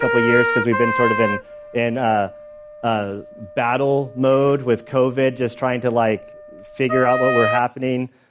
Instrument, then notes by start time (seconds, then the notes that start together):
trumpet
0.00 A#4
0.71 C5
1.42 D5
6.88 D#5